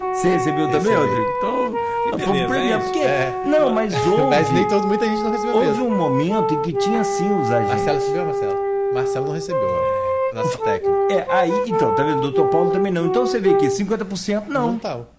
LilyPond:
\new Staff \with { instrumentName = "saxophone" } { \time 4/4 \tempo 4 = 139 fis'2 b'2 | ais'4 fis'2.~ | fis'4 gis'2.~ | gis'4. b'4 a'4 g'8~ |
g'1~ | g'2 c''2 | b'8 a'8 g'4 c''8 b'8 a'4~ | a'8 g'4. fis'4 g'4 | }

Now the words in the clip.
Você recebeu também, Recebi. Rodrigo? Então, fomos é premiar. isso? Porque. É. Não, mas houve. Mas nem todo, muita gente não recebeu Houve mesmo. um momento em que tinha sim os agentes. Marcelo recebeu, Marcelo? Marcelo não recebeu, é. o nosso técnico. É, aí, então, tá vendo? O doutor Paulo também não. Então você vê que 50% não. Não tá.